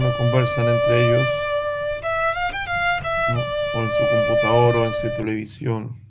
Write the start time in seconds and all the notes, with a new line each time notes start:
0.00 D5
2.02 E5
2.34 F5
2.52 G5
2.66 F5
3.03 E5
3.35 D5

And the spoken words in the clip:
no conversan entre ellos, ¿no? o en su computador, o en su televisión,